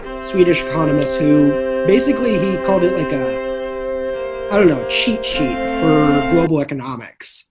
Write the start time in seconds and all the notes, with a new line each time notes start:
0.00 C4 G4 C5 E5
4.13 A#3
5.32 A3 C4 F5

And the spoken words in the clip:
Swedish economist who basically he called it like a I don't know, a cheat sheet for global economics.